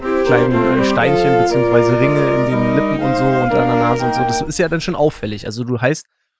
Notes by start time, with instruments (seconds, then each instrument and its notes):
0.00 bassoon C4, viola E4, violin G4, flute C5
0.24 bassoon A#3, viola D4
0.49 bassoon A3, viola C4, violin F4
0.76 bassoon G3, violin G4
0.99 bassoon F3, viola F4, violin A4, flute F5
1.48 bassoon A#3, violin A#4, flute D5
1.99 bassoon G#3
2.47 bassoon G3, viola D#4, flute D#5
2.98 bassoon G#3, violin C5, flute F5
3.48 bassoon A#3, viola D4, violin A#4
3.97 bassoon D#3, viola A#3, flute G5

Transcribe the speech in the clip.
kleinen äh, Steinchen beziehungsweise Ringe in den Lippen und so und an der Nase und so, das ist ja dann schon auffällig. Also du heißt,